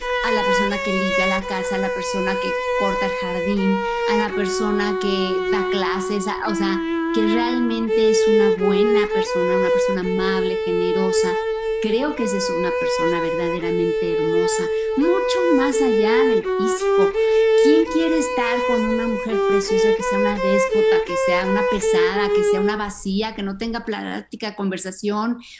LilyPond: \new Staff \with { instrumentName = "violin" } { \time 4/4 \tempo 4 = 84 b'4 cis''4 b'2~ | b'4 ais'4 fis'2~ | fis'4 e'2 a'4 | gis'8. a'16 b'4 a'2~ |
a'4 b'2 a'4~ | a'4 b'4 a'4 fis'8 g'8 | a'4 b'2 g'8 a'8 | b'8 c''8 a'8 c''8 b'8 a'8 gis'4 | }